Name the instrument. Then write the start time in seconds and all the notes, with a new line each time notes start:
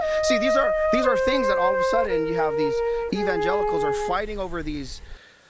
flute
0.00 D#5
1.03 C5
2.07 A#4
3.13 G#4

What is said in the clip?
See, these are these are things that all of a sudden you have these evangelicals are fighting over these